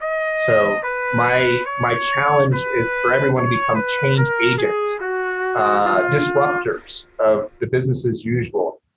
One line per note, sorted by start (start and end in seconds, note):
0.00 0.82 D#5
0.82 1.65 B4
1.65 2.48 C#5
2.52 3.35 B4
3.36 3.74 C#5
3.74 4.16 B4
4.17 4.57 A#4
4.57 4.99 G#4
5.00 5.83 F#4
5.85 6.68 F4